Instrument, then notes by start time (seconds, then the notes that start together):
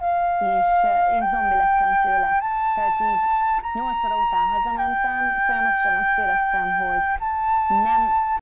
flute
0.00 F5
1.20 G5
2.41 A5
3.62 A#5
4.77 G5
7.19 A5